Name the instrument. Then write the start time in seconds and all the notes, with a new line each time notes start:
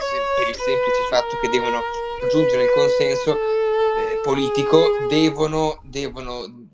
violin
0.00 C#5
0.58 B4
1.13 A#4
2.19 B4
3.26 A4
4.33 G#4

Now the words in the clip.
se per il semplice fatto che devono raggiungere il consenso eh, politico devono, devono,